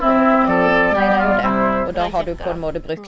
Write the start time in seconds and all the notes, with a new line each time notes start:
0.00 C4 E4 E5
0.46 F3 A4 D5
0.95 G3 B3 G4
1.18 F4
1.39 C3 G3 E4 C5